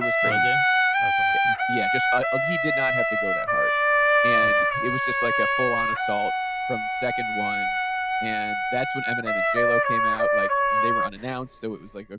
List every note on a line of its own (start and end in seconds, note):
0.00 0.31 E5
0.31 0.93 F#5
0.94 1.56 G5
1.58 2.21 F#5
2.22 3.46 E5
3.46 4.70 D5
4.70 5.95 C#5
5.96 9.24 F#5
9.25 9.55 E5
9.55 9.84 D5
9.84 10.15 C#5
10.18 10.49 D5
10.49 11.11 C#5